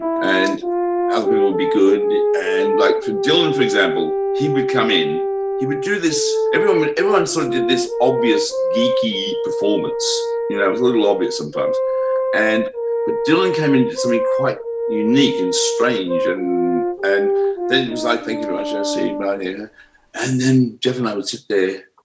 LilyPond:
\new Staff \with { instrumentName = "horn" } { \time 4/4 \tempo 4 = 99 e'4 f'4 g'8 a'8 gis'4 | a'4 g'2.~ | g'2 a'4. g'8 | f'4 ais'4 c''4 ais'4~ |
ais'2. c''4~ | c''4 ais'2 c''4 | ais'2~ ais'8 c''8 f'4 | g'4 f'8 dis'8 d'2 | }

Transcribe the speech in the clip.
and other people would be good. And like for Dylan, for example, he would come in. He would do this. Everyone, everyone sort of did this obvious geeky performance. You know, it was a little obvious sometimes. And but Dylan came in did something quite unique and strange and and then it was like thank you very much I see you and then Jeff and I would sit there